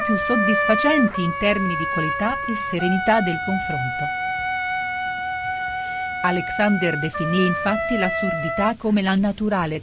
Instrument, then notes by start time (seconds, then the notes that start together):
trumpet
0.00 D5
1.13 C#5
2.78 F#5
7.13 D5
7.67 E5